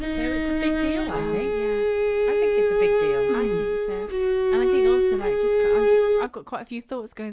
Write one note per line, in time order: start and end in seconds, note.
0.00 1.09 D#4
1.09 4.09 G#4
4.10 5.19 F#4
5.20 6.26 G#4